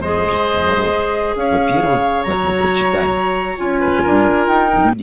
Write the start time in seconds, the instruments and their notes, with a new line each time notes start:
0.00 bassoon G#3, clarinet G#4, oboe C5, flute D#5
1.35 bassoon C#4, oboe C#5, flute F5
1.83 bassoon C#3
2.22 bassoon F#3, clarinet F#4, flute A#5
3.57 bassoon C#4, clarinet F4, flute G#5
3.80 oboe B4
4.02 bassoon D4, oboe A#4
4.47 bassoon D#4, flute G5
4.72 clarinet D#4